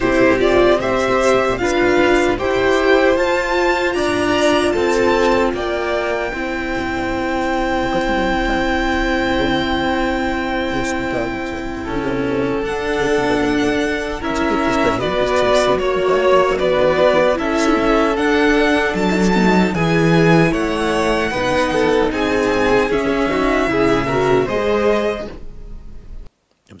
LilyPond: <<
  \new Staff \with { instrumentName = "violin" } { \time 4/4 \tempo 4 = 76 c''8 d''8 e''4 f''4 g''4 | a''4 ais''4 a''4 g''4~ | g''1~ | g''1 |
fis''2 e''4 d''4 | cis''4 d''4 e''4 fis''4 | a''4 gis''4 fis''2 | gis''4 e''2 dis''4 | }
  \new Staff \with { instrumentName = "violin" } { \time 4/4 g'4 c''4 b'4 c''4~ | c''4 d''4 a'4 d''4 | c''1~ | c''2. a'4~ |
a'2 ais'4 b'4 | cis''4 b'4 a'2~ | a'4 gis'4 cis''4 b'8 a'8 | gis'4. fis'8 gis'8 ais'8 c''4 | }
  \new Staff \with { instrumentName = "viola" } { \time 4/4 e'8 f'8 g'4 f'4 g'4 | f'1 | e'1~ | e'1 |
d'2 e'4 fis'4~ | fis'2 e'4 d'4~ | d'8 dis'8 e'2 dis'4~ | dis'4 cis'8 dis'8 e'8 fis'8 gis'4 | }
  \new Staff \with { instrumentName = "cello" } { \time 4/4 c'2 d'4 e'4 | f'4 d'4 c'4 ais4 | c'1~ | c'2. cis'4 |
d'2 cis'4 b4 | ais4 b4 cis'4 d'4 | fis4 e4 a4 b4 | c'4 cis'4 cis4 gis4 | }
>>